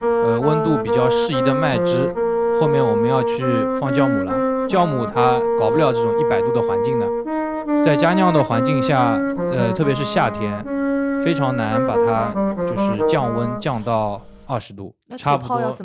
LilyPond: \new Staff \with { instrumentName = "bassoon" } { \time 4/4 \tempo 4 = 141 ais4 a4 ais4 c'4 | f4 ais2. | c'4 cis'4 c'4 gis4 | ais1~ |
ais4 dis'4 d'4 dis'4 | c'4 cis'4 f8 fis8 gis4~ | gis4 cis'2~ cis'8 c'8 | ais8 gis8 g8 f8 g8 dis8 gis4 | }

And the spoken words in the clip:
呃温度比较适宜的麦汁。后面我们要去放酵母了，酵母它搞不了这种一百度的环境的，在加酿的环境下，呃，特别是夏天，非常难把它就是降温降到二十度那，差不多土炮要怎。